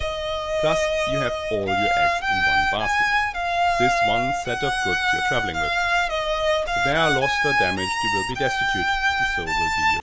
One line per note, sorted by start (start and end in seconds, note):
0.00 1.65 D#5
1.67 2.21 F5
2.21 2.76 G5
2.80 3.33 G#5
3.33 4.44 F5
4.44 5.53 F#5
5.53 6.09 F5
6.09 6.64 D#5
6.66 6.94 F5
6.95 7.21 F#5
7.21 7.77 G#5
7.77 8.32 A#5
8.35 9.46 G5
9.46 10.00 A5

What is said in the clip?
Plus, you have all your eggs in one basket. This one set of goods you're traveling with. If they are lost or damaged, you will be destitute, and so will be your